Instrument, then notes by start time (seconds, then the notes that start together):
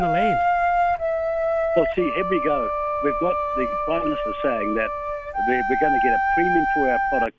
flute
0.00 F5
0.98 E5
1.97 D5
5.33 G5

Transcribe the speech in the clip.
the land. Well, see, here we go. We've got the Prime Minister saying that we're going to get a premium for our product